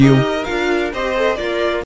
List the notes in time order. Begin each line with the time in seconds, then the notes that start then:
0.00 D#4 G4 A#4 D#5
0.44 D4 F4 F5
0.92 C4 G4 C5 D#5
1.15 A4
1.35 A#3 F4 A#4 D5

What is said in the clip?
you.